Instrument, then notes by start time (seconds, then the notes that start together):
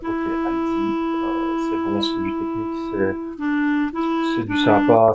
clarinet
0.02 E4
3.38 D4
3.92 E4
4.46 D4